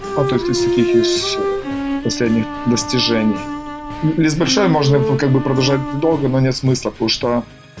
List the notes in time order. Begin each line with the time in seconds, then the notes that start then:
0.00 G4
0.41 F4
1.20 G4
1.63 C#4
2.02 D4
4.39 C4
4.78 A3
5.19 D4